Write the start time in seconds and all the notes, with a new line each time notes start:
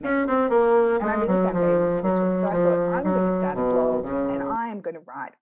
0.03 C#4
0.27 C4
0.49 A#3
1.01 G#3
1.27 F#3
1.52 F3
2.02 F#3
2.50 F3
3.03 F#3
3.53 B2
4.02 C#3